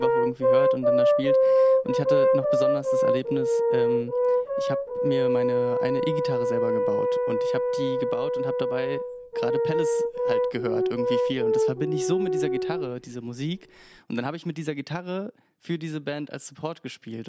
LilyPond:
\new Staff \with { instrumentName = "horn" } { \time 4/4 \tempo 4 = 148 ais'4 c''4 d''4 c''4~ | c''8 b'8 c''4 d''4 c''4 | ais'2 b'4 cis''4 | b'1~ |
b'1~ | b'2. ais'4~ | ais'4 b'4 fis'4 b'4 | a'4 fis'2. | }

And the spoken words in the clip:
Woche irgendwie hört und dann da spielt. Und ich hatte noch besonders das Erlebnis, ähm, ich habe mir meine eine E-Gitarre selber gebaut und ich habe die gebaut und habe dabei gerade Palace halt gehört, irgendwie viel. Und das verbinde ich so mit dieser Gitarre, diese Musik. Und dann habe ich mit dieser Gitarre für diese Band als Support gespielt.